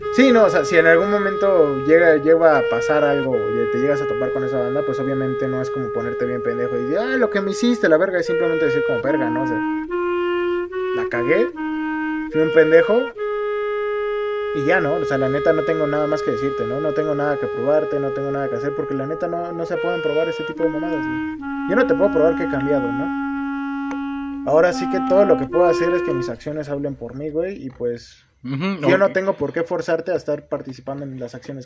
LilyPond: \new Staff \with { instrumentName = "clarinet" } { \time 4/4 \tempo 4 = 73 gis'2. ais'4 | gis'1~ | gis'2 ais'4 dis'4 | f'4 fis'8 f'8 dis'4 ais'4 |
gis'1~ | gis'1 | ais'4 dis'4 cis'2~ | cis'2 c'4 f'4 | }